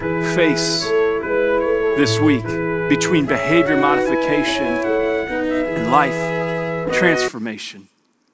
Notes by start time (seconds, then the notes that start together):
0.00 E3 E4 G#4 B4
0.80 A3 A4 C#5
1.21 G#3 B4
1.60 A3 C#5
1.81 A4
1.90 G#4
2.01 A2 A4
2.43 E3 G#4 B4
3.24 C#4 G#4 C#5 E5
3.65 D#4 F#4 F#5
3.85 B4
4.05 E4 G#5
4.23 D#4
4.44 C#4 C#5
4.62 B3
4.83 A3 F#5
5.28 B3 D#4 B4
5.49 E5
5.64 E3 G#4
6.89 B3 F#4 D#5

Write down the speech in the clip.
face this week between behavior modification and life transformation.